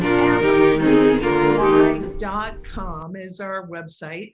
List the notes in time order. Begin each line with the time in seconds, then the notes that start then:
0.00 A#2 D4 F4 A#4
0.40 D#3 D#4 G4
0.79 C4 D#4 G#4
1.21 D3 A#3 F4 A#4
1.59 D#3 D#4 G4